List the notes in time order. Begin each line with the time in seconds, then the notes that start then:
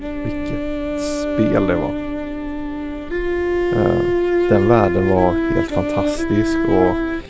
0.00 D4
3.10 F4
5.16 E4
5.69 D4
6.17 E4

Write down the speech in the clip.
Vilket spel det var. Uh, den världen var helt fantastisk och